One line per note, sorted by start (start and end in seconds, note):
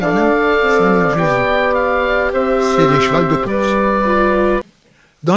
0.00 0.58 D4
0.00 1.14 A4
0.00 2.31 D5
0.00 1.15 F5
0.61 1.17 C4
1.14 2.32 B3
1.14 4.03 G4
1.14 1.74 G5
1.74 2.31 F5
2.32 3.45 C4
2.32 3.48 C5
2.32 3.47 E5
3.45 4.60 G3
3.45 4.62 B4
3.45 4.62 D5
4.04 4.62 F4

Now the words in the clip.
y en a, Seigneur Jésus. C'est des chevals de course. Dans